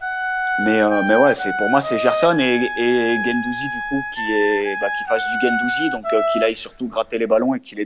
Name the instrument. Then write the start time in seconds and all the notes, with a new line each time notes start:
clarinet
0.00 F#5
0.89 G5
1.37 F#5
1.81 D#5
2.30 G#5
4.15 A5
4.63 G#5
5.06 F#5
6.03 E5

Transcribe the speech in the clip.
Mais, mais ouais, c'est pour moi c'est Gerson et, et Gendouzi du coup qui est bah, qui fasse du Gendouzi, donc qu'il aille surtout gratter les ballons et qu'il les